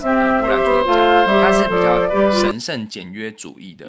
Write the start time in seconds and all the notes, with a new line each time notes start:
0.00 C4 G4 E5
0.43 G4 C5
0.63 B3
0.84 A3 F4 F5
1.25 G3 G4 E5
1.67 F3 A4 D5
2.09 G3 G4 B4
2.32 F4